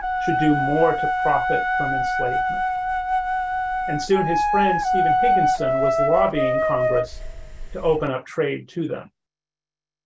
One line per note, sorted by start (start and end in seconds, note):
0.00 4.07 F#5
4.11 4.82 G#5
4.82 5.57 F#5
5.58 6.32 E5
6.33 7.07 D#5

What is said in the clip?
should do more to profit from enslavement. And soon his friend Stephen Higginson was lobbying Congress to open up trade to them.